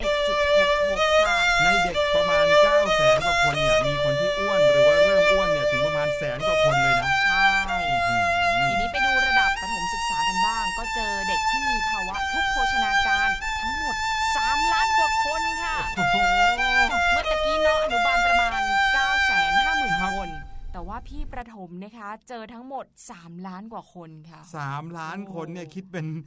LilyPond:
\new Staff \with { instrumentName = "violin" } { \time 4/4 \tempo 4 = 94 d''4. dis''8 f''4 d''4~ | d''8 dis''8 f''8 dis''8 d''2~ | d''2 dis''8 f''8 g''4 | f''2 g''4 ais''4~ |
ais''4 a''2 g''4~ | g''4 a''2.~ | a''4 f''4 g''8 f''8 dis''4 | f''4 g''2. | }